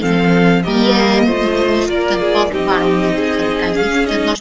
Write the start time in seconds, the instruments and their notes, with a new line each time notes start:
0.00 cello F3, viola C4, violin A4 F5
0.62 cello G3, viola G4, violin A#4 D#5
1.25 cello A3, viola F4, violin C5
1.87 cello A#3, violin A#4 D5
2.19 violin G#4
2.49 cello C4, viola D#4, violin G4 D#5
3.14 violin G#4
3.73 viola C#4, cello C#4, violin F5
4.06 viola D#4, violin D#5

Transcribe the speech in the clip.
físico e, um, e, e, isto, portanto, pode levar ao aumento de radicais livres. Portanto, nós